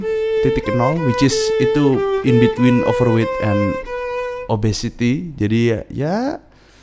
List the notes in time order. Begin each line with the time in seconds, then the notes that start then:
0.00 A4
0.63 C5
0.96 B4
1.29 A4
1.94 G4
2.25 A4
2.56 B4
3.19 C5
3.85 B4